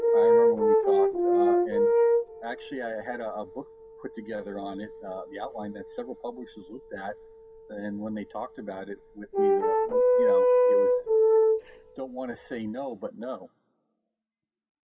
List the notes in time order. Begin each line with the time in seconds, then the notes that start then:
0.00 A#4
0.57 A4
0.83 G4
1.13 F4
1.71 A#4
2.26 A4
9.33 G4
9.60 A4
9.91 B4
11.06 A4